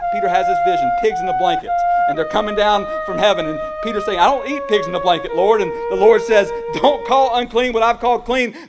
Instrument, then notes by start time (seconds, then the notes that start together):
flute
0.00 F5
1.08 F#5
1.66 F5
2.13 D#5
4.25 C#5
5.27 A#4